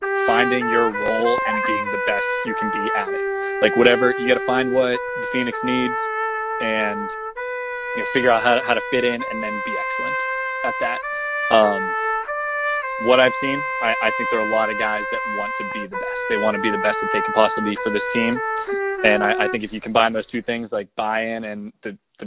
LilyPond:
\new Staff \with { instrumentName = "trumpet" } { \time 4/4 \tempo 4 = 98 g'4 a'8 b'8 c''4 b'4 | a'4 g'2. | b'4 a'2. | b'2. c''4~ |
c''2 d''4 a'4 | d''4 c''2.~ | c''2 b'4 a'4~ | a'4 b'4 a'8 g'8 fis'4 | }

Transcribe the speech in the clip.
finding your role and being the best you can be at it. Like whatever you got to find what the Phoenix needs and you know figure out how to, how to fit in and then be excellent at that. Um, what I've seen, I, I think there are a lot of guys that want to be the best. They want to be the best that they can possibly be for this team. And I, I think if you combine those two things, like buy-in and the, the